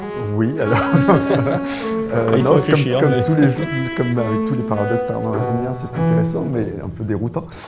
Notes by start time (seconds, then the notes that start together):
0.00 G#3
0.63 C#4
1.81 A3
2.11 G#3
2.39 F#3
2.96 B3
3.58 E4
4.16 A3
4.74 B3
5.36 B2
5.95 E3